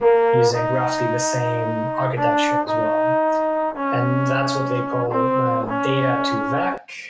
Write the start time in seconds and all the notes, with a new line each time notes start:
0.00 A#3
0.53 D#4
2.16 D4
2.67 D#4
3.75 C#4
5.12 C4
5.69 C#4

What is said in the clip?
using roughly the same architecture as well. And that's what they call uh, data2vec,